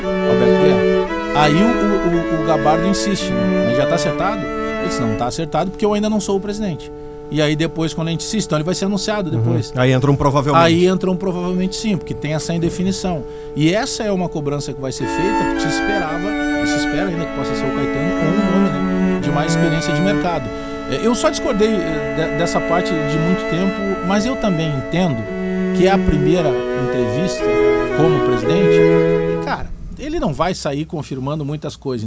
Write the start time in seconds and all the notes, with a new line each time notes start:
0.00 F#3 F#4 A4 D5
1.06 G#3 E4 B4 E5
2.11 A3 A4 C#5
3.17 F#3 D4 D5
3.68 D3
4.20 A3 E5
4.77 C#4
5.25 D3 D4 F#5
15.00 C#4 E4 A5
15.55 G5
16.06 D4 F#5
17.10 A3 C#4 E5
18.18 G3
18.70 F#3
19.20 E3 D4 F#5
19.73 D3
20.27 A3 C#4 E5
25.25 F#3 F#4
26.32 B3 D#5
27.38 B2 E4 G#4
27.89 D#4 F#4
28.42 E3 E4 G#4 B4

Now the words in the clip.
Alberto Guerra. Aí o, o, o- o Gabardo insiste, né? Mas já está acertado? Ele disse, não está acertado porque eu ainda não sou o presidente. E aí depois, quando a gente insiste, então ele vai ser anunciado depois. Aí entra um provavelmente. Aí entram provavelmente sim, porque tem essa indefinição. E essa é uma cobrança que vai ser feita porque se esperava, e se espera ainda que possa ser o Caetano, ou um nome né, de mais experiência de mercado. É, Eu só discordei eh, de- dessa parte de muito tempo, mas eu também entendo que é a primeira entrevista como presidente. E, cara, ele não vai sair confirmando muitas coisas.